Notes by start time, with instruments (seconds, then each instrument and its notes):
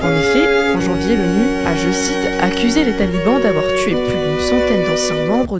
0.00 tuba C#4, viola C#4 G#4, violin F5
0.76 tuba F#3, viola A#4, violin F#5
3.12 viola F#4, violin C#5
3.90 tuba B3, viola B4, violin D5